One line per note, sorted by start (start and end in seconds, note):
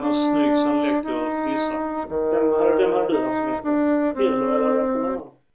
0.00 1.03 D4
1.03 2.06 D#4
2.09 3.10 D#3
3.10 3.62 D#4
3.63 4.14 D4
4.14 5.18 C4